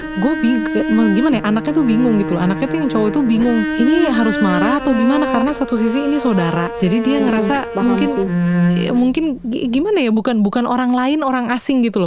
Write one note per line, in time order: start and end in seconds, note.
0.00 1.33 D#4
1.33 3.39 D#3
3.45 4.12 D#4
4.12 4.78 D4
4.78 5.47 C4
5.49 6.85 A#3
6.85 7.54 A3
7.57 8.26 A#3
8.26 8.95 F3